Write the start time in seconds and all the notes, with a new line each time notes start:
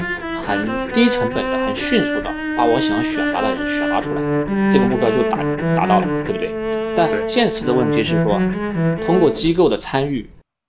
0.00 F4
0.20 E4
0.46 D4
0.66 C4
0.90 B3
1.31 C4
1.79 D4
2.25 D#4
3.14 D4
3.35 C4
3.56 D4
4.03 D3
4.46 G3
4.91 A3
5.35 D3
5.61 E3
5.81 F#3
6.03 D3
6.27 A3
7.61 D3
8.07 E3
8.30 F#3
8.53 G#3
8.75 E3
8.97 A3